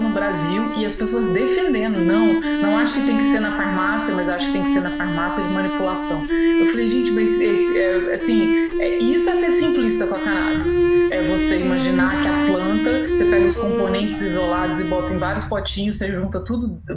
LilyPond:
\new Staff \with { instrumentName = "viola" } { \time 4/4 \tempo 4 = 124 d'2 fis'2 | e'4 d'4 cis'4 d'4~ | d'4 cis'4 d'2~ | d'4 e'4 f'2~ |
f'4 e'4 f'2~ | f'4 dis'4 f'4 dis'4 | c'4 d'4 dis'4 f'4 | ais4 dis'2. | }